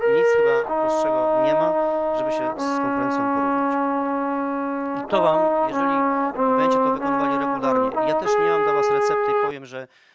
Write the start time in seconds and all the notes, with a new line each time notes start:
0.00 A#4
0.67 D#4
2.55 C#4
5.09 D#4
5.71 C#4
6.35 C4
6.98 C#4
7.60 C4
7.93 D#4
8.24 G#4